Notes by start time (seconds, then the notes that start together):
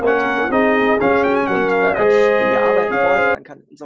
0.00 A#3 C#4 A#4 F#5
0.49 C4 D#4 G#4 D#5
0.99 C#4 F5
1.23 G5
1.35 G#5
1.46 F#3 A#4 F#5
1.71 F5
1.94 G#3 G#4 C5 D#5
2.90 C#4 C#5 F5
3.15 C5